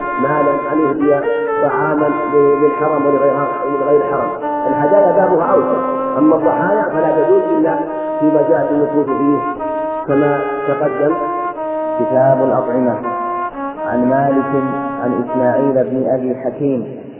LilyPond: \new Staff \with { instrumentName = "trombone" } { \time 4/4 \tempo 4 = 122 f'2 g'8 ais'8 a'8 g'8 | f'1~ | f'4 d'2 c'4~ | c'4 d'4 dis'4. d'8 |
dis'2~ dis'8 f'4 dis'8~ | dis'8 gis'4. g'8 f'4 dis'8~ | dis'2~ dis'8 f'4 cis'8 | dis'4 cis'2 dis'4 | }